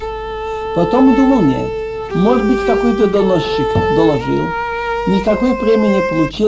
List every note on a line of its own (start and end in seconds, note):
0.00 2.10 A4
2.10 3.15 G4
3.18 4.20 A4
4.20 5.25 A#4
5.25 6.31 C5